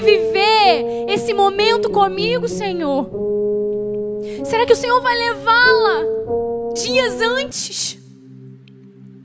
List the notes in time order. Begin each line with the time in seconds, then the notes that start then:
0.00 A3
0.62 A#3
1.57 G#3
1.88 F#3
2.16 F3
2.48 F#3
3.12 G#3
4.37 C#4
5.63 A3
6.26 A#3
6.87 B3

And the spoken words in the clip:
viver esse momento comigo, Senhor? Será que o Senhor vai levá-la dias antes?